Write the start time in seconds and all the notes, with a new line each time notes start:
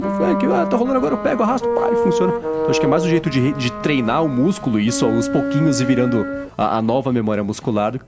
0.00 G3
0.83 G#3
1.60 A#3
2.41 D#3
3.22 G#3
4.84 C#4